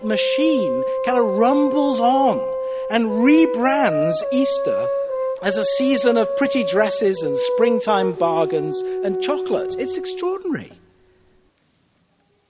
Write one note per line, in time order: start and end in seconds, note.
0.00 3.06 C5
3.06 3.62 B4
3.62 4.20 D#5
4.20 5.08 C#5
5.08 5.37 C5
5.38 7.13 C#5
7.13 7.85 B4
7.85 8.14 A#4
8.14 10.47 F#4